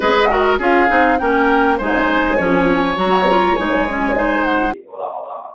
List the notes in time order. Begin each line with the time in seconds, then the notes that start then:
0.00 G#3 G#4 B4 D#5
0.29 F#4 A#4
0.58 C#4 F4 G#4 F5
0.88 C4 D#4
1.18 A#3 C#4 A#4 G5
1.77 G#3 D#4 C5 G#5
2.37 F3 C#4 C#5
2.95 F#3 F#4 A#5
3.28 F4
3.55 G#3 D#4 G#5
3.88 C#4
4.15 D#4 C5
4.44 F#5